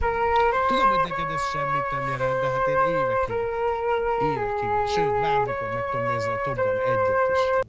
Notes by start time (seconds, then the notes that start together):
0.01 A#4
0.52 C5
1.09 C#5
2.18 C5
3.29 A#4
4.36 G#4
5.46 C#5
6.57 C5